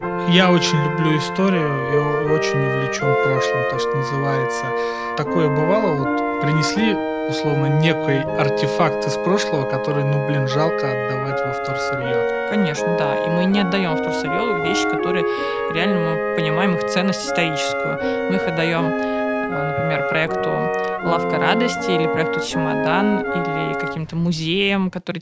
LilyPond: <<
  \new Staff \with { instrumentName = "trumpet" } { \time 4/4 \tempo 4 = 80 c''2 d''4 dis''4 | f''8 dis''8 d''2 c''4 | f''4 g''2 gis''4~ | gis''2 dis''4 f''4 |
fis''4 gis''4 fis''4 f''4 | cis''4 dis''2 f''4 | fis''4 gis''4 f''4 dis''4 | f''2 gis''8 fis''8 f''4 | }
  \new Staff \with { instrumentName = "horn" } { \time 4/4 a'2 ais'2 | c''4 ais'2 a'4 | ais'2. c''4~ | c''2. cis''4~ |
cis''4 c''4 ais'4 gis'4~ | gis'8 ais'8 c''2 cis''4~ | cis''4 dis''4 cis''4 ais'4 | a'4 ais'4 gis'2 | }
  \new Staff \with { instrumentName = "trombone" } { \time 4/4 f'2. g'4 | f'2. dis'4 | f'4 dis'2.~ | dis'2 gis'2 |
ais'4 dis'4 cis'8 dis'8 f'8 fis'8 | gis'1 | ais'4 gis'2 fis'4 | c'4 cis'4 dis'4 cis'4 | }
  \new Staff \with { instrumentName = "tuba" } { \time 4/4 f2 ais8 a8 g4 | a4 ais2 c'4 | d'4 dis'4 dis4 gis4~ | gis2. cis'4 |
ais4 gis4 ais8 c'8 cis'8 dis'8 | f'8 cis'8 gis2 cis'4 | c'8 ais8 c'4 cis'4 fis4 | f4 ais4 c'4 cis'4 | }
>>